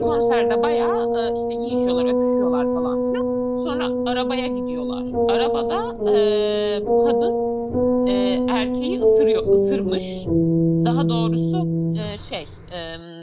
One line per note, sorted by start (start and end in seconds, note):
0.00 1.69 A#3
1.69 5.12 B3
5.13 5.98 A#3
5.98 6.84 G#3
6.85 7.71 A#3
7.73 8.99 B3
8.99 9.42 A3
9.45 9.83 G3
9.83 10.26 F#3
10.27 11.98 E3